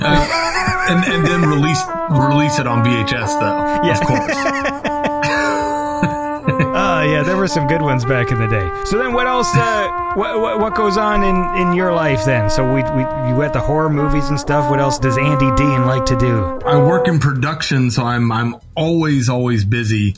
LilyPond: \new Staff \with { instrumentName = "trombone" } { \time 4/4 \tempo 4 = 112 d'8 e'8 fis'4 g'4 fis'8 e'8 | d'4 cis'4 d'2 | cis'4 d'2. | c'2 d'4 g'4~ |
g'4 f'2 e'4 | f'2 dis'2~ | dis'2 cis'4 d'4 | c'2. b4 | }